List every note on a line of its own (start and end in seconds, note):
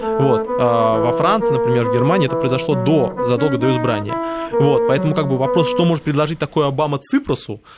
0.00 0.45 A3
0.45 0.90 B3
0.91 1.36 E3
1.39 1.81 A#3
1.81 2.26 B3
2.26 2.69 E3
2.69 3.14 F#3
3.15 3.36 B3
3.36 3.58 C#4
3.59 4.05 D#4
4.08 4.50 E4
4.50 4.95 A#3
4.95 5.40 F#3
5.42 5.87 B3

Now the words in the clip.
Вот. Э, во Франции, например, в Германии это произошло до, задолго до избрания. Вот. Поэтому как бы вопрос, что может предложить такой Обама Ципросу,